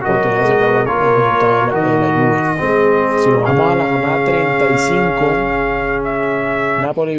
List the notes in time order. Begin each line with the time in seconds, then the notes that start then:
0.00 F#4 A#4 D#5
0.06 F#3
0.41 G#3
0.85 A#3 F4 C#5
1.70 D#3 F#4 D#5
2.57 G#3 C4 G#4
3.44 C#3 C#4 F5
6.04 E5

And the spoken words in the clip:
oportunidad de sacar buenos resultados la, la Juve. Si nos vamos a la jornada 35, Napoli